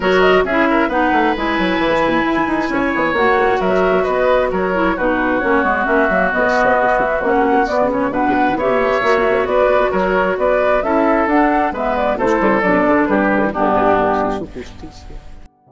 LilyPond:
<<
  \new Staff \with { instrumentName = "flute" } { \time 4/4 \tempo 4 = 133 cis''8 dis''8 e''4 fis''4 gis''4~ | gis''2. fis''4 | e''4 dis''4 cis''4 b'4 | cis''4 e''4 dis''4. e''8 |
fis''4 d''8 cis''8 fis''4 e''4~ | e''4 d''4 cis''4 d''4 | e''4 fis''4 e''8 d''8 c''4 | d''4 b'4 g'2 | }
  \new Staff \with { instrumentName = "oboe" } { \time 4/4 ais'4 gis'8 ais'8 b'2~ | b'2 cis''2 | ais'4 b'4 ais'4 fis'4~ | fis'1~ |
fis'2 b'4 cis''4~ | cis''4 b'4 ais'4 b'4 | a'2 b'4 a'4~ | a'4 g'4 d'2 | }
  \new Staff \with { instrumentName = "clarinet" } { \time 4/4 fis'4 e'4 dis'4 e'4~ | e'2. fis'4~ | fis'2~ fis'8 e'8 dis'4 | cis'8 b8 cis'8 ais8 b2 |
cis'4 b8 cis'8 d'4 g'4 | fis'1 | e'4 d'4 b4 e'4 | d'2 b2 | }
  \new Staff \with { instrumentName = "bassoon" } { \time 4/4 fis4 cis'4 b8 a8 gis8 fis8 | e4 e'8 dis'8 cis'8 b8 ais4 | fis4 b4 fis4 b,4 | ais8 gis8 ais8 fis8 b2 |
ais4 b4 b,4 b4 | ais4 b4 fis4 b4 | cis'4 d'4 gis4 a8 g8 | fis8 d8 g4 g,2 | }
>>